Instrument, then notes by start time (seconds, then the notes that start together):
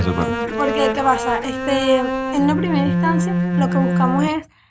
cello
0.00 A#3
0.50 A3
0.96 A#3
1.42 C4
2.38 F3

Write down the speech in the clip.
Ujú. Porque, ¿qué pasa? Este, en una primera instancia, lo que buscamos es